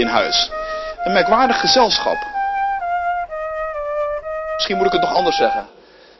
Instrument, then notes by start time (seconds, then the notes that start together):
flute
0.01 F5
0.48 D#5
0.97 F5
1.41 G5
1.88 G#5
2.33 G5
2.80 F5
3.28 D#5
3.74 D5
4.21 D#5
4.69 F5
5.15 G5